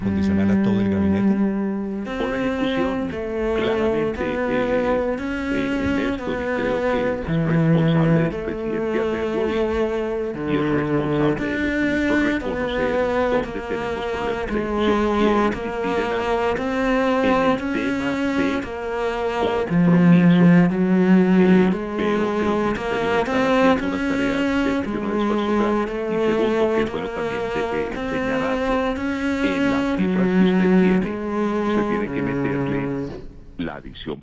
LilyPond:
\new Staff \with { instrumentName = "cello" } { \time 4/4 \tempo 4 = 58 g2 c'4 a4 | b4 cis'4 b4 e4 | a2 d4 d'4 | b4 ais4 gis4 ais4 |
c'4 cis'4 ais4 f4 | fis4 gis4 ais8 c'8 cis'4 | gis4 a4 ais4 c'4 | cis'4 fis4 gis4 cis4 | }